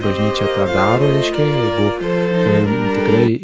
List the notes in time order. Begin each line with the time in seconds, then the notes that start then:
0.00 C4 G4 C5 D#5
0.34 A#3
0.66 A3 F4 F5
1.01 D#5
1.31 A#3 A#4 D5
2.00 F3 A4 C5
2.31 D#4
2.64 G3 D4 A#4
2.96 A4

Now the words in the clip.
bažnyčia tą daro, reiškia, jeigu e, tikrai